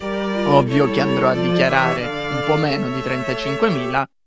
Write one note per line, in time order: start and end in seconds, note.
0.00 0.67 G3
0.00 0.33 G4
0.00 0.65 A#4
0.00 0.66 D5
0.34 0.66 F4
0.65 0.84 A3
0.65 1.33 E4
0.65 1.65 A4
0.65 1.34 C#5
0.85 1.34 G3
1.33 1.67 F3
1.33 1.66 F4
1.33 1.67 D5
1.67 1.99 E3
1.67 2.01 G4
1.67 1.98 C#5
1.67 2.00 E5
1.98 2.65 D3
1.98 3.69 A4
1.98 2.65 D5
1.98 2.66 F5
2.65 3.98 A3
2.65 3.98 C#5
2.65 3.98 E5
3.69 3.98 G4